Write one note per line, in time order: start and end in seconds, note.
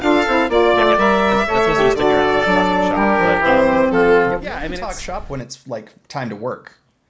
0.00 0.26 D4
0.00 0.24 F4
0.00 0.49 A4
0.00 0.49 F5
0.26 0.49 C4
0.26 0.49 E4
0.49 0.73 A#3
0.49 0.96 F4
0.49 1.46 D5
0.49 0.98 D5
0.76 0.97 A3
0.96 1.46 G3
0.96 1.45 A#4
0.96 1.95 E5
1.46 1.94 A3
1.46 1.72 A4
1.46 1.95 C#5
1.74 1.96 G4
1.94 2.43 D3
1.94 2.44 F#4
1.94 2.94 A4
1.94 2.92 D5
2.44 2.94 F#3
2.44 3.42 D4
2.93 3.18 G3
2.93 3.92 G4
2.93 3.42 A#4
3.18 3.39 F3
3.39 3.87 E3
3.39 4.41 C4
3.39 3.91 C5
3.90 4.39 F3
3.90 4.41 F4
3.90 4.39 A4